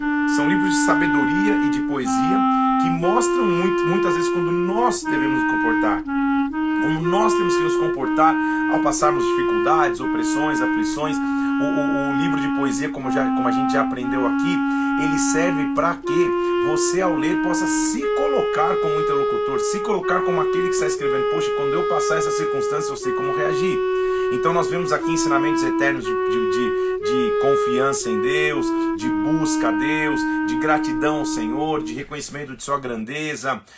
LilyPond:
\new Staff \with { instrumentName = "clarinet" } { \time 4/4 \tempo 4 = 60 d'2 c'4 f'4~ | f'4 dis'4 cis'8 dis'8 f'4 | dis'4 f'4 dis'4 cis'4~ | cis'4 c'4 cis'2 |
f'4 dis'4 gis'2 | fis'4 gis'2 fis'4~ | fis'4 e'4 fis'4 gis'4 | fis'8 e'8 dis'2. | }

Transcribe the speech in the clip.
São livros de sabedoria e de poesia que mostram muito, muitas vezes quando nós devemos nos comportar como nós temos que nos comportar ao passarmos dificuldades, opressões, aflições. O, o, o, livro de poesia, como, já, como a gente já aprendeu aqui, ele serve para que você, ao ler, possa se colocar como interlocutor, se colocar como aquele que está escrevendo. Poxa, quando eu passar essa circunstância, eu sei como reagir. Então nós vemos aqui ensinamentos eternos de, de, de, de, confiança em Deus, de busca a Deus, de gratidão ao Senhor, de reconhecimento de sua grandeza,